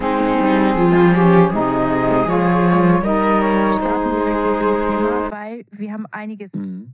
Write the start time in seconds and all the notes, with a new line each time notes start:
0.00 G#3 C4 D#4 G#4
0.39 G3
0.74 F3 F4
1.14 C#4 G4
1.50 C3 D#4 G#4 D#5
2.26 F3 F4 C#5
3.01 G3 D#4 A#4 D#5
3.41 C#5
3.80 G#3 G#4 C5